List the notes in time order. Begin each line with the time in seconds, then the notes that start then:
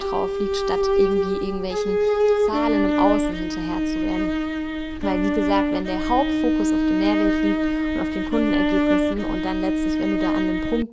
0.00 G4
1.69 G#4
2.52 D4
3.33 D#4
5.01 D4
5.84 D#4
8.31 D4
9.17 D#4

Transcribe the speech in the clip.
drauf liegt, statt irgendwie irgendwelchen Zahlen im Außen hinterher zu rennen. Weil, wie gesagt, wenn der Hauptfokus auf dem Mehrwert liegt und auf den Kundenergebnissen und dann letztlich, wenn du da an dem Punkt